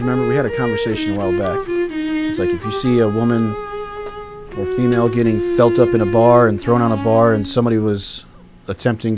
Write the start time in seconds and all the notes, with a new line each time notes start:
0.00 G#4
0.48 A#4
0.93 D#4
1.21 F4
1.42 G4
1.66 F4
1.89 D#4
2.36 F4
2.61 G4
2.83 G#4
4.52 F#4
5.21 F4
6.62 C#4